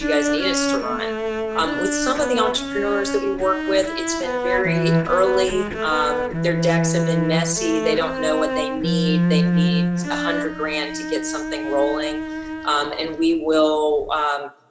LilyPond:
\new Staff \with { instrumentName = "cello" } { \time 4/4 \tempo 4 = 145 d'4 cis'4 a2 | d'4~ d'16 b4 cis'4.~ cis'16~ | cis'16 dis'4 e'4 b4 e8.~ | e16 b4 gis8 a8 b4 e8.~ |
e2~ e16 a4 c'8.~ | c'4~ c'16 f2~ f8.~ | f16 d'4 dis'2~ dis'8.~ | dis'1 | }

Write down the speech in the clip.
you guys need us to run. Um, with some of the entrepreneurs that we work with, it's been very early. Um, their decks have been messy. They don't know what they need. They need a hundred grand to get something rolling, um, and we will, um,